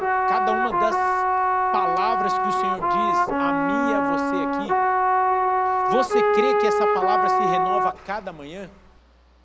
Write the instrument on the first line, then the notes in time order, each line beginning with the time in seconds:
trombone
0.00 F#4
0.71 F4
0.91 F#4
2.81 F4
3.29 C#4
4.68 F#4
6.10 G#4
7.01 F#4